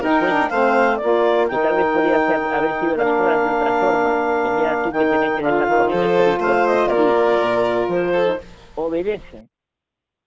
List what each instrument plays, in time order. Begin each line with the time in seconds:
0.00 saxophone D#4, bassoon D#4, violin A#4, clarinet G5
0.26 saxophone D4
0.49 bassoon A3, saxophone C4, violin C5, clarinet F5
0.97 saxophone F4, violin A#4, clarinet D5
1.03 bassoon A#3
1.47 bassoon D#3, saxophone D#4, clarinet G5
2.94 bassoon A#3, saxophone D4, clarinet F5
4.91 bassoon D#3, saxophone D#4, clarinet G5
5.40 bassoon D3, saxophone F4, clarinet F5
5.68 bassoon D#3
5.88 bassoon F3, violin A4, clarinet C5
6.38 bassoon A3, violin C5, clarinet F5
6.66 clarinet D#5
6.88 bassoon A#3, violin A#4, clarinet D5
7.40 bassoon A#2
7.88 bassoon F3, clarinet C5
8.13 violin A4
8.24 saxophone D#4